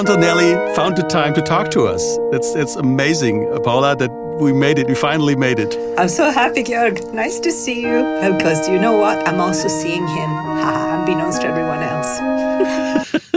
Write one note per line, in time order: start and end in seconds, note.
0.00 0.85 G#3
0.00 1.76 D#4
0.00 0.87 B4
0.00 0.46 F5
0.46 0.67 F#5
0.67 0.88 G#5
0.85 1.72 D#3
0.85 10.44 A#4
0.85 1.74 F#5
1.74 7.83 A#3
1.74 7.83 D4
1.74 7.83 F5
7.83 10.00 D#4
7.83 9.58 D#4
7.83 9.57 G5
9.57 10.43 D#3
9.57 11.31 A#5
10.00 10.44 F4
10.43 11.30 D#4
10.43 12.18 F#4
10.43 13.03 D#5
11.32 12.19 B3
11.32 13.03 G#5
12.18 13.03 C4
12.18 13.03 D#4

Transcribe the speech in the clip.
Antonelli found the time to talk to us. It's it's amazing, uh, Paola, that we made it. We finally made it. I'm so happy, Georg. Nice to see you. Because you know what? I'm also seeing him. Haha, unbeknownst to everyone else.